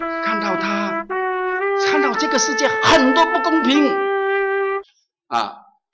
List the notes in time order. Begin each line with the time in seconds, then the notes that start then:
0.00 E4
1.09 F#4
1.60 G4
2.15 A4
3.73 G4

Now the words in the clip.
看到他，看到这个世界很多不公平啊，